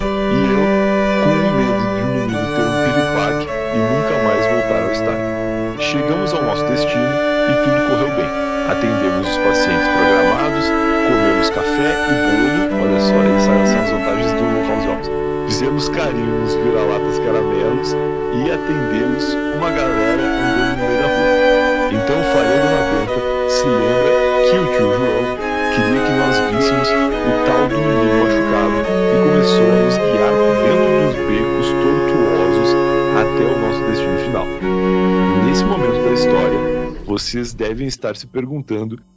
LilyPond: <<
  \new Staff \with { instrumentName = "violin" } { \time 4/4 \tempo 4 = 52 d''2 fis''4 e''4~ | e''4 fis''2. | g''4 e''4 fis''4 e''4~ | e''4 d''2.~ |
d''4 e''8 fis''8 g''4 fis''4 | dis''2 gis''8 fis''8 e''8 dis''8 | cis''4 dis''2 cis''4~ | cis''2 ais'4 b'4 | }
  \new Staff \with { instrumentName = "violin" } { \time 4/4 b'2 d''4 cis''4~ | cis''4 d''2. | b'4 a'2 b'4 | a'1~ |
a'2 b'4 cis''4 | b'2 gis'2 | cis''2 c''4 gis'4~ | gis'2 fis'2 | }
  \new Staff \with { instrumentName = "viola" } { \time 4/4 g'2 a'2~ | a'1 | d'4 e'4 d'2 | cis'4 fis'2.~ |
fis'4 e'4 d'4 cis'4 | fis'2 dis'4 cis'8 dis'8 | e'4 a'4 gis'8 fis'8 f'4~ | f'2 cis'4 b4 | }
  \new Staff \with { instrumentName = "cello" } { \time 4/4 g2 d4 a4 | a,4 d4 d'4 cis'4 | b4 cis'4 d'4 g4 | a4 d2. |
d'4 cis'4 b4 ais4 | b2 c'4 cis'8 b8 | a8 gis8 fis4 gis4 cis4~ | cis2 fis4 dis4 | }
>>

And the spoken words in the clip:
E eu, com medo de o menino ter um piripaque e nunca mais voltar ao estágio. Chegamos ao nosso destino e tudo correu bem. Atendemos os pacientes programados, comemos café e bolo. Olha só, essas são as Hum. vantagens do House Office. Fizemos carinho nos vira-latas caramelos e atendemos uma galera andando no meio da rua. Então Faria Dona Benta se lembra que o tio João queria que nós víssemos o tal do menino machucado e começou a nos guiar por dentro dos becos tortuosos até o nosso destino final. Nesse momento da história, vocês devem estar se perguntando